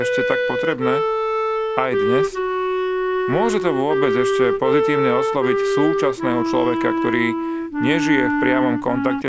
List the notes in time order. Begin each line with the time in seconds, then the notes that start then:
0.00 B4
0.79 A4
1.90 G4
2.32 F#4
3.86 G4
4.60 A4
5.38 G4
6.17 E4
7.70 D4
8.83 C#4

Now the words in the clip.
ešte tak potrebné? Aj dnes? Môže to vôbec ešte pozitívne osloviť súčasného človeka, ktorý nežije v priamom kontakte